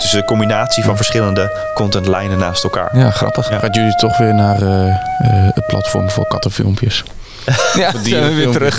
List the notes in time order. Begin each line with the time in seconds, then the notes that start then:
0.00 E5
0.92 D#5
1.85 C#5
2.79 D#5
3.67 F5
4.64 F#5
5.55 D#5